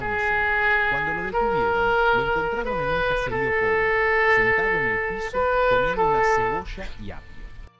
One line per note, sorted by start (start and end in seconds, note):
0.00 1.32 G#4
1.32 2.65 A#4
2.65 3.30 B4
3.30 5.30 A4
5.33 5.96 B4
5.96 6.63 A4